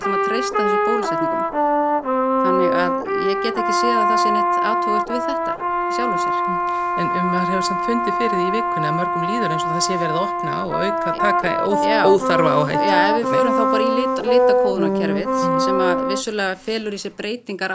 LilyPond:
\new Staff \with { instrumentName = "trombone" } { \time 4/4 \tempo 4 = 118 g'4 gis'4 e'4 d'4 | c'2 g'4 f'4~ | f'2 e'4 f'4~ | f'1~ |
f'1~ | f'4 e'4 f'8 e'8 d'4 | c'4 d'4 c'2 | b4 g4 c'2 | }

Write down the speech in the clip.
ætlum að treysta þessum bólusetningum. Þannig að ég get ekki séð að það sé neitt átóðvört við þetta í sjálfu sér. Mm. En um, maður hefur samt fundið fyrir því í vikunni að mörgum líður eins og það sé verið að opna og auka taka óþ, óþarfa áhættu. Já, ef við förum þá bara í lit, litakóðunarkerfið mm. sem að vissulega felur í sér breytingar